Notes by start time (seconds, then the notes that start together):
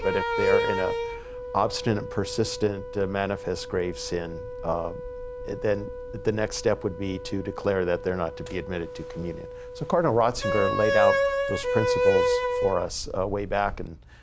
0.00 A#4
1.22 B4
10.41 C#5
11.62 B4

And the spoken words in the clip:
But if they're in a obstinate, persistent, uh, manifest grave sin, uh, then the next step would be to declare that they're not to be admitted to communion. So Cardinal Ratzinger laid out those principles for us uh, way back and